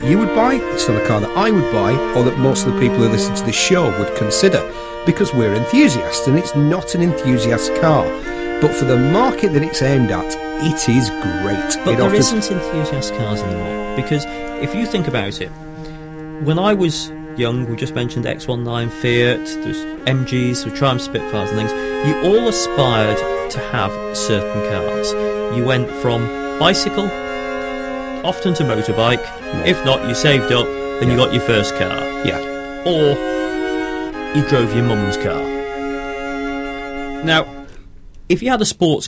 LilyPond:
<<
  \new Staff \with { instrumentName = "violin" } { \time 4/4 \tempo 4 = 51 ais'8 c''8 d''4 dis''4 f''8 dis''8 | d''2 c''4 f''4 | g''2. f''4~ | f''4 g''2.~ |
g''2 gis''4 f''4 | dis''2 f''2 | fis''4 gis''8 fis''8 f''2 | fis''4 gis''8 fis''8 f''2 | }
  \new Staff \with { instrumentName = "violin" } { \time 4/4 f'4 ais'2 c''4 | ais'2 a'4 ais'4~ | ais'2 c''2 | ais'1~ |
ais'2 gis'4 cis''4 | c''2 cis''2~ | cis''4 dis''4 cis''2 | c''8 ais'8 gis'2. | }
  \new Staff \with { instrumentName = "viola" } { \time 4/4 d'8 dis'8 f'4 g'4 f'4~ | f'2 dis'4 f'4 | dis'1 | d'4 dis'2.~ |
dis'2. f'8 g'8 | gis'1 | ais'4 gis'2. | fis'4 dis'4 cis'2 | }
  \new Staff \with { instrumentName = "cello" } { \time 4/4 ais4. a8 g4 a4 | ais2 c'4 d'4 | dis'4. d'8 c'8 ais8 gis4 | ais4 dis2. |
dis'4 cis'4 c'4 ais4 | gis2 cis'4 c'4 | ais4 c'4 cis'2 | dis'4 c'4 cis'2 | }
>>